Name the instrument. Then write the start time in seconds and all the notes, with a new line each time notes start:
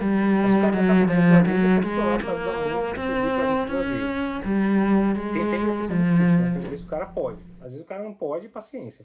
cello
0.00 G3
0.73 F#3
1.07 F3
1.45 F#3
1.82 G#3
2.21 A#3
2.96 C4
3.67 C#4
4.44 G3
5.15 G#3
5.89 F3